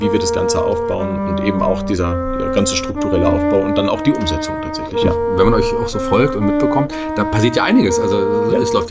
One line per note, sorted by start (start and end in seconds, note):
0.00 0.96 A#3
0.96 1.94 G3
1.98 2.93 C4
2.93 3.92 D4
3.92 4.90 D#4
4.92 5.91 A#3
5.91 6.38 C4
6.38 6.88 D4
6.89 7.87 D#4
7.87 8.85 A#3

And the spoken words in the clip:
wie wir das Ganze aufbauen und eben auch dieser, dieser ganze strukturelle Aufbau und dann auch die Umsetzung tatsächlich, ja. Wenn man euch auch so folgt und mitbekommt, da passiert ja einiges. Also ja. es läuft